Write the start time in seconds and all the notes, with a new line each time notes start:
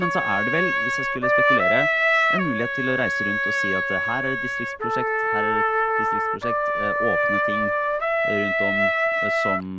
0.00 C#5
1.21 D5
1.59 E5
2.38 C#5
4.80 A4
6.41 D5
8.00 E5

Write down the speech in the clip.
Men så er det vel, hvis jeg skulle spekulere, en mulighet til å reise rundt og si at her er et distriktsprosjekt, her er et distriktsprosjekt. eh, Åpne ting rundt om eh, som